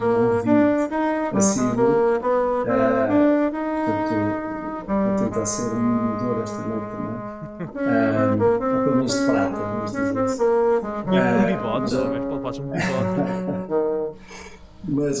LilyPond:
\new Staff \with { instrumentName = "bassoon" } { \time 4/4 \tempo 4 = 136 ais4 d'4 dis'4 g8 gis8 | ais4 b4 c'4 d'4 | dis'2. g4 | gis1~ |
gis4. cis'4 c'8 ais8 c'8~ | c'8 cis'4 gis4 cis'8 c'8 ais8~ | ais8 gis8 fis4 gis4 cis4~ | cis4 fis2 dis4 | }